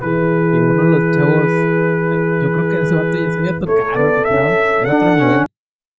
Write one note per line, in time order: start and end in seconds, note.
0.00 3.66 E3
0.00 4.87 E4
0.00 3.64 G#4
0.00 3.64 B4
3.64 3.95 A3
3.64 5.46 A4
3.64 3.95 C#5
3.95 4.25 B3
3.95 4.24 D5
4.24 4.84 E5
4.30 4.87 C#4
4.84 5.17 D4
4.84 5.46 D4
4.84 5.45 F#5
5.17 5.46 C#4